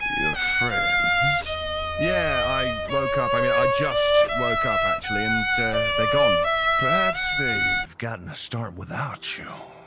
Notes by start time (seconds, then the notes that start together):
0.00 G#5
0.35 F#5
0.69 F5
1.45 D#5
2.89 C#5
3.91 D5
4.28 E5
5.03 F#5
5.73 D5
6.44 E5
7.14 F#5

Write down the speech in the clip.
Your friends? Yeah, I woke up. I mean, I just woke up, actually, and uh, they're gone. Perhaps they've gotten a start without you.